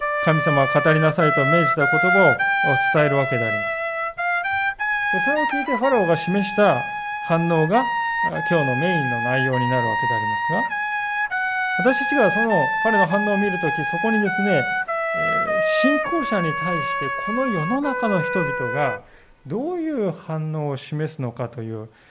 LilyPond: \new Staff \with { instrumentName = "trumpet" } { \time 4/4 \tempo 4 = 101 d''2 e''4 f''4 | g''4 e''2 f''8 g''8 | gis''4 ais''16 g''16 b''16 ais''16 gis''2~ | gis''4 ais''4 gis''2 |
ais''2 gis''4 fis''4 | gis''4 a''4 gis''2 | fis''4 e''4 dis''4 cis''4~ | cis''2 b'2 | }